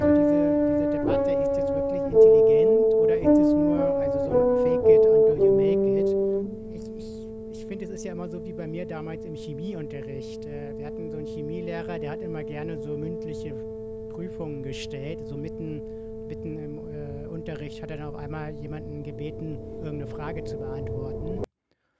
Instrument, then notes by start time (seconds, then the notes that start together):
tuba
0.00 D4
1.08 C#4
2.12 A3
3.24 D4
3.75 C#4
4.31 B3
4.82 A3
5.39 G3
6.42 A3